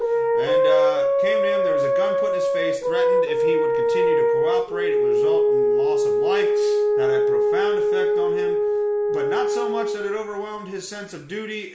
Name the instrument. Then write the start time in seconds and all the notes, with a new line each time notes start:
horn
0.00 A#4
0.46 C5
0.92 C#5
2.81 B4
3.26 A#4
4.68 G#4